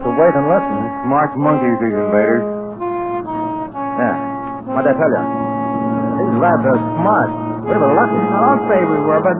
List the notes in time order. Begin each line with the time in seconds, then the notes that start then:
0.00 C#4
1.38 C4
1.86 G#3
2.77 F4
3.22 D#4
3.69 C#4
4.64 C4
5.09 C#4
6.68 D#4
7.62 G#4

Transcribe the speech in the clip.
to wait and listen. Uh, smart monkeys, these invaders. Yeah. What'd I tell you? These lads are smart. We were lucky. Oh, I'll say we were, but